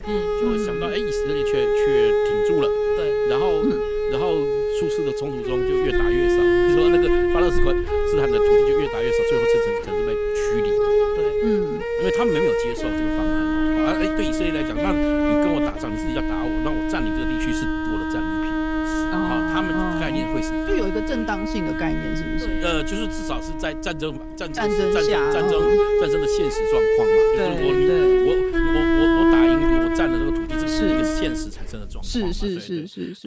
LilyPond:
\new Staff \with { instrumentName = "viola" } { \time 4/4 \tempo 4 = 61 gis'1~ | gis'4. fis'8 f'2 | gis'4 ais'4 gis'2 | ais'4 dis'2 d'4 |
dis'1~ | dis'1~ | dis'4 gis'2 a'4 | fis'4 e'2 dis'4 | }